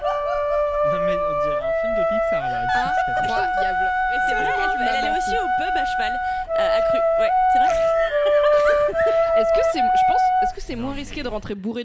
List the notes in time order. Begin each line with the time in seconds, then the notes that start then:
0.00 D5
1.61 E5
2.40 F#5
6.46 E5
7.28 F#5
7.68 E5
8.09 D5
8.91 E5
9.72 F#5